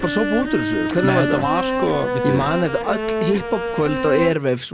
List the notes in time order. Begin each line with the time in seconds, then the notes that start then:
0.00 D4
0.45 D#4
0.94 D4
1.41 C4
1.90 B3
2.43 C4
2.65 A#3
2.85 A3
3.37 A#3
3.84 C4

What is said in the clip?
bara sopa út úr þessu? Hvernig var þetta þetta? var sko Ég man þetta öll hip-hop kvöld og airwaves